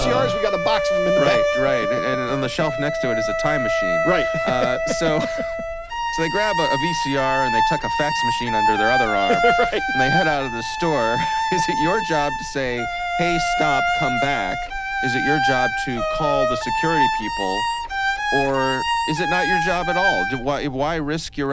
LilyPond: \new Staff \with { instrumentName = "violin" } { \time 4/4 \tempo 4 = 94 d''1 | e''1~ | e''4~ e''16 ais''2 a''8.~ | a''16 ais''4 a''8 g''8 f''4 g''8.~ |
g''16 a''2.~ a''8. | f''2. g''4~ | g''4 dis''4 a''4 ais''4 | g''8 gis''8 ais''4 gis''4 g''4 | }